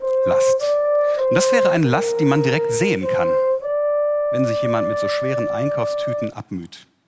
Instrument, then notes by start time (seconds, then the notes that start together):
horn
0.00 C5
0.60 D5
1.17 C5
1.81 A#4
3.01 C5
3.61 D5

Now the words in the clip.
Last. Und das wäre eine Last, die man direkt sehen kann, wenn sich jemand mit so schweren Einkaufstüten abmüht